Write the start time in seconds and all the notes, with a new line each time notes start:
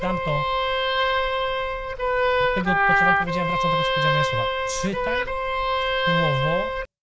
0.00 C5
1.98 B4
2.64 G4
3.26 C5
4.92 B4
5.26 C5